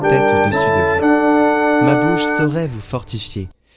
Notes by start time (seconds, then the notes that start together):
0.00 G3 D4 A#4 G5
0.49 C#4 E4 A4 A5
0.98 D4 F#5